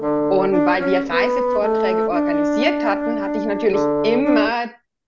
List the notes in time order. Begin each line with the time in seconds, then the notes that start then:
0.00 D3
0.50 D4
0.78 C#4
1.09 B3
1.60 A3
2.10 D4
3.71 D3
4.22 D4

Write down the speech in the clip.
Und weil wir Reisevorträge organisiert hatten, hatte ich natürlich immer